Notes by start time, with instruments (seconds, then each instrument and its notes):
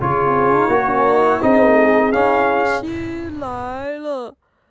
0.00 tuba C#3, trombone F4, horn G#4, trumpet C#5
0.67 tuba A#3, trombone F#4, horn A#4
1.42 tuba C4, trombone D#4, horn G#4, trumpet D#5
2.12 trombone C#4, tuba C#4, trumpet F5